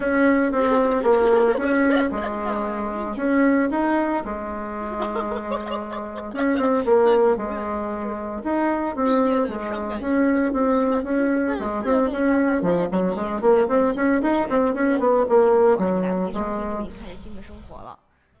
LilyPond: \new Staff \with { instrumentName = "bassoon" } { \time 4/4 \tempo 4 = 114 cis'4 c'4 ais4 cis'4 | gis2 cis'4 dis'4 | gis1 | cis'8 c'8 ais4 gis2 |
dis'4 c'4 gis4 cis'4 | c'4 cis'4 gis8 c'8 cis'4 | f8 fis8 gis8 ais8 c'8 cis'8 dis'8 c'8 | cis'8 b8 ais4 fis4 gis4 | }